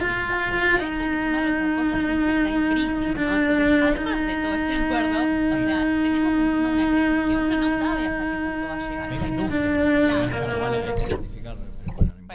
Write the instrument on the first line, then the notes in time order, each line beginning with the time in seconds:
cello
0.00 F4
0.79 D#4
3.16 D4
3.96 D#4
9.50 D4
10.31 A#3